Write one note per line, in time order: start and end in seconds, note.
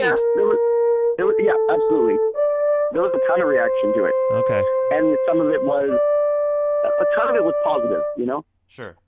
0.00 1.18 A#4
1.19 2.34 A4
2.34 2.93 D5
2.94 5.87 C5
5.87 8.19 D5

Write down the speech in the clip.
Yeah, there was, there was, yeah, absolutely. There was a ton of reaction to it, Okay, and some of it was, a ton of it was positive, you know, sure.